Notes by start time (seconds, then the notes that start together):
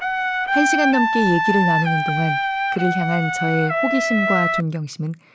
0.00 F#5
0.47 G5
0.93 A5
1.85 G5
2.78 F#5
3.69 E5